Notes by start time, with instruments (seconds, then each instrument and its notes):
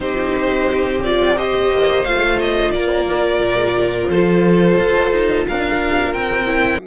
0.00 cello C4, viola D#4, violin G4 C5
1.03 viola F4, violin D5
1.36 viola G4, violin C5 D#5
1.70 cello A#3
2.05 cello A3, viola F4, violin F5
2.39 violin D#5
2.70 cello A#3, violin A#4 D5
3.40 cello A#2
4.09 cello F3, violin A4 C5
4.77 cello F4
5.11 cello D#4
5.47 cello D4, violin A#4 F5
6.13 cello C4, violin G5
6.45 viola E4